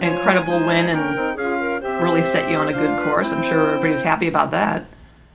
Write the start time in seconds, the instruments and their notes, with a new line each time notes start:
0.00 bassoon F3, saxophone F4, clarinet C#5, trumpet G#5
0.22 bassoon F#3
0.46 bassoon G#3, saxophone D#4, clarinet C5
0.90 bassoon A#3, saxophone C#4, clarinet A#4, trumpet G5
1.14 bassoon C4, saxophone D#4
1.34 bassoon C#4, saxophone F4, clarinet G#4, trumpet F5
1.60 clarinet A#4
1.79 bassoon C4, saxophone G4, clarinet C5, trumpet E5
2.72 bassoon D4, saxophone F4, trumpet F5
2.97 clarinet B4
3.18 bassoon C4, saxophone E4, clarinet C5, trumpet G5